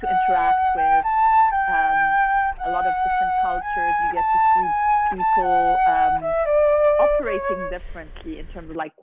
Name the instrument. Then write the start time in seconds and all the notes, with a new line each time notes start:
flute
0.00 F#5
0.76 G5
1.03 A5
1.51 G5
2.57 F#5
3.61 G#5
4.15 A5
4.62 G#5
5.18 A5
5.41 F#5
6.20 E5
6.45 D5
7.24 C#5